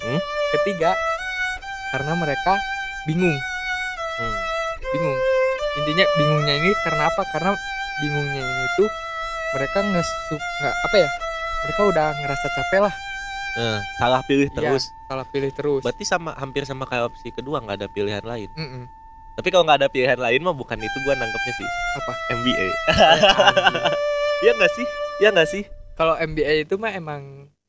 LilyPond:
\new Staff \with { instrumentName = "violin" } { \time 4/4 \tempo 4 = 75 d''4 e''8 fis''8 g''2 | fis''4 e''4 c''4 d''4 | e''4 g''4. f''8 e''4~ | e''4 f''4 e''4 f''4 |
g''2 a''2~ | a''1~ | a''2 g''4 f''8 e''8~ | e''4 d''2. | }